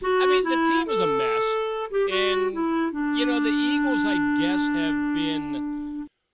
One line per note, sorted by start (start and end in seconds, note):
0.01 0.43 F#4
0.43 0.85 E4
0.85 1.90 A4
1.90 2.09 G4
2.09 2.51 F#4
2.52 2.91 E4
2.91 6.06 D4